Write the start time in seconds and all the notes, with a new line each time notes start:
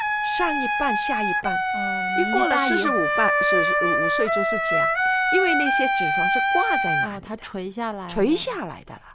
0.00 G#5
1.44 F#5
2.84 D5
4.25 E5
4.95 F#5
5.65 G5